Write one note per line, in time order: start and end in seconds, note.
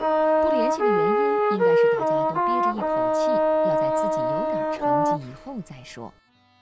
0.00 0.79 D#4
0.79 1.59 G#4
1.59 1.98 A#4
1.98 2.34 D#4
2.34 2.74 F4
2.80 4.79 D#4
4.79 5.19 D4